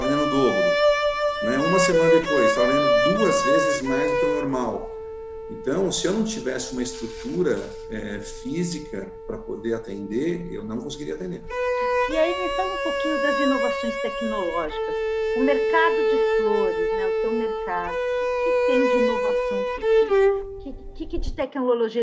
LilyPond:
\new Staff \with { instrumentName = "violin" } { \time 4/4 \tempo 4 = 94 d''2~ d''8 cis''8 b'8 cis''8 | d''4 cis''4 b'4 a'4~ | a'1~ | a'1~ |
a'2 b'4 cis''4~ | cis''2. a'4~ | a'1 | b'2. a'8 g'8 | }